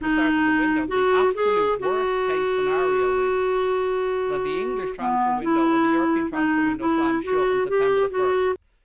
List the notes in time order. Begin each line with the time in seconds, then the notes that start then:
0.01 D#4
0.88 F#4
1.33 G#4
1.79 F#4
4.98 B3
5.41 E4
6.30 D#4
6.79 E4
7.23 F#4
7.67 G4
8.10 F#4